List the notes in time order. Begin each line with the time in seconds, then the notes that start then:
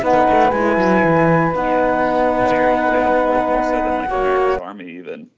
0.00 B3 D#4 B4 F#5
0.27 A3
0.50 G#3 E4 G#5
0.76 F#3
1.04 E3
1.53 B3 D#4 F#5
4.08 A#3 F#4 C#5